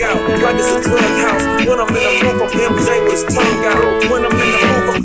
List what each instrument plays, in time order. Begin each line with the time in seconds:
0.00 bassoon A2, cello A3, violin E4, oboe C#5
0.40 cello B3
0.83 bassoon A3, cello C#4, oboe B4
1.23 oboe A4
1.65 bassoon G#3, cello B3, oboe B4
2.07 violin F#4
2.51 bassoon E3, cello E4, violin G#4
3.32 bassoon A3, violin A4, oboe C#5
4.14 bassoon G#3, cello F#4, oboe D5
4.60 bassoon F#3